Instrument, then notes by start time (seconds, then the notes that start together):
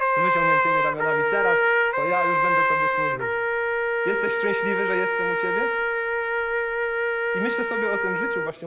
trumpet
0.00 C5
0.99 A#4
1.92 C5
3.19 A#4